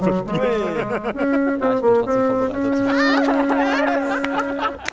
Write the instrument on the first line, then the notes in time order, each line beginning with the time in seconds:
bassoon
0.00 F#3
0.26 G#3
1.13 C#4
1.60 C4
1.81 A#3
2.05 C4
2.50 C#4